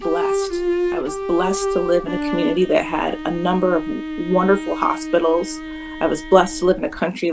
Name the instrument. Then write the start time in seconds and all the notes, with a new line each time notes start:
viola
0.01 G4
0.50 F4
1.06 G4
2.06 D4
2.58 D#4